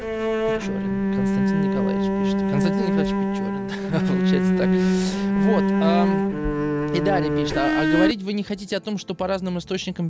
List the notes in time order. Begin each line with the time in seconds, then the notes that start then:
0.00 A3
0.61 G3
3.90 F#3
5.12 G3
6.30 D3
7.53 D#4